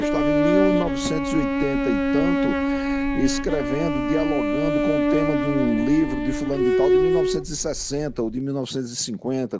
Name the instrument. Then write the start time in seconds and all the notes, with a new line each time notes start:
viola
0.00 D4
0.85 C#4
3.48 D4
6.53 F#4